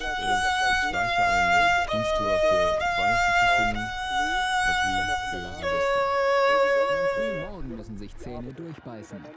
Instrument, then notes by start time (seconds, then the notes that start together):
violin
0.00 F#5
0.93 F5
1.87 D#5
2.80 F5
3.75 F#5
5.62 C#5